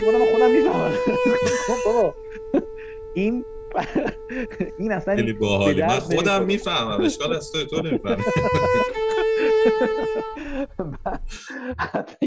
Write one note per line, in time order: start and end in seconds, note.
0.00 0.70 A4
0.70 2.13 B4
2.13 8.18 A4
8.18 8.90 B4
8.94 10.36 A4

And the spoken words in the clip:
گفتم من خودم می‌فهمم. بابا. این این اصلا خیلی باحالی من خودم می‌فهمم. اشکال از تو تو نمی‌فهمی. حتی